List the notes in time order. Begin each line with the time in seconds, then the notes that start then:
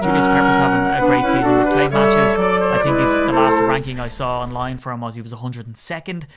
0.00 F#3 C#4 A#4 F#5
0.96 B3 D4 B4
1.21 C#4 E4
1.41 D4 F#4 A4
1.64 G4 B4
1.90 G3 A4 C#5 E5
2.35 F#3 D5
2.60 C5
2.83 G#3 E4 B4
3.30 A3 A4 C5